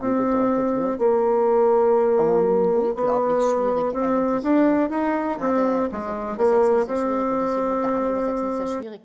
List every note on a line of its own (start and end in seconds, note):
0.00 0.98 C4
0.98 2.95 A#3
2.95 3.93 B3
3.93 4.42 C4
4.42 4.90 D4
4.90 5.39 D#4
5.40 5.89 C4
5.91 6.37 G#3
6.37 6.86 A#3
6.87 8.83 C4